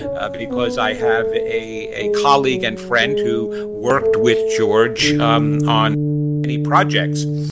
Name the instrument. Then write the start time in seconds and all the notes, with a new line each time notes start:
tuba
0.00 C#4
0.49 B3
0.98 A3
1.99 G#3
2.49 F#3
2.98 G#3
3.99 A3
5.00 D3